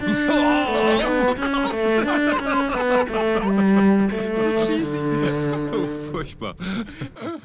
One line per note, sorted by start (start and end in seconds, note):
0.00 0.66 D4
0.66 1.00 A3
1.02 1.36 B3
1.37 1.70 C#4
1.70 2.03 A3
2.03 2.37 D4
2.39 2.72 C#4
2.72 3.06 B3
3.08 3.41 A3
3.41 4.09 G3
4.10 4.79 A3
4.79 6.15 D3